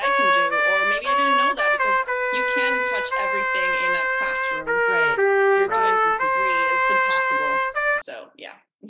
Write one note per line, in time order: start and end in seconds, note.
0.01 0.50 C#5
0.50 1.02 D5
1.04 1.56 C#5
1.57 1.78 D5
1.78 2.04 C5
2.07 3.10 B4
3.10 4.66 C5
4.66 5.17 A#4
5.17 5.69 G4
5.70 6.19 A4
6.19 7.74 C5
7.74 8.00 D5